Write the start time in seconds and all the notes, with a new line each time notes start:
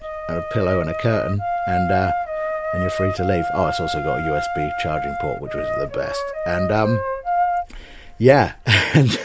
0.00 D#5
1.38 F5
2.26 D#5
3.16 F5
5.43 D#5
5.89 C#5
6.33 D#5
6.81 C5
7.23 F5